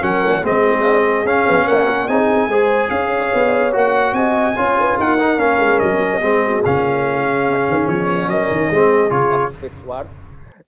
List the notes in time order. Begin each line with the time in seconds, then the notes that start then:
0.00 F#3 C#4 A#4 F#5
0.42 G#3 C4 G#4 D#5
1.25 C#4 F5
1.46 B3
1.66 A#3 A#4 F#5
2.07 C4 D#4 G#4 G#5
2.47 G#3 G#4 C5
2.89 C#4 C#5 F5
3.34 B3
3.72 A#3 F#4 F#5
4.12 C4 D#5 G#5
4.56 C#4 F4 C#5
4.78 B4
4.97 D#4 A#4 F#5
5.18 D#4
5.37 A#3 C#4 F5
5.58 G#3
5.79 F#3 D#5
6.21 G#3 C4 G#4
6.65 C#3 C#4 F5
7.68 D#3
7.87 F3 C#5
8.27 F#3 A#4 D#5
8.51 D#3
8.69 G#3 C4 G#4
9.09 C#3 F4 C#5